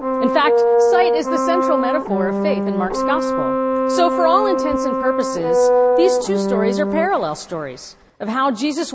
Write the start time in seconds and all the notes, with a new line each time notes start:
0.00 C4
0.41 A#3
1.22 C4
2.06 G3
2.91 C4
5.40 B3
6.27 G3